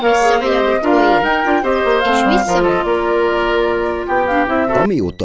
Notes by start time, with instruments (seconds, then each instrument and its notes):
0.00 bassoon A#3, clarinet A#4, oboe C#5, flute F5
0.21 clarinet G#4
0.39 bassoon C4, clarinet G4, oboe C5, flute D#5
0.81 bassoon D4, clarinet F4, oboe A#4, flute F5
1.22 bassoon D#4, clarinet D#4, flute G5
1.44 bassoon D4, clarinet F4
1.62 bassoon C4, clarinet G4, oboe C5, flute D#5
1.84 bassoon A#3
2.00 bassoon A3, clarinet C4, flute F5
2.24 bassoon G3
2.45 bassoon F3, clarinet F4, oboe A#4
2.62 oboe A4, flute D#5
2.84 bassoon A#3, oboe A#4, flute D5
4.06 bassoon B3, oboe G4, flute G5
4.26 clarinet D4, flute F5
4.46 bassoon C4, clarinet E4, flute E5
4.68 clarinet F#4, oboe A4